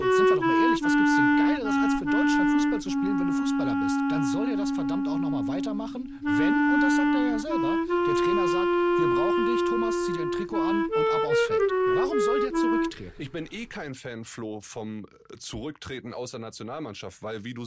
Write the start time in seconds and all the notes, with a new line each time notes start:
0.00 F#4
0.39 E4
0.79 D4
1.61 C#4
2.03 D4
2.82 C#4
6.22 D4
7.47 E4
7.86 F4
10.50 E4
10.89 A4
11.27 A#4
11.48 A4
11.58 G4
11.67 F#4
12.08 G#4
12.49 E4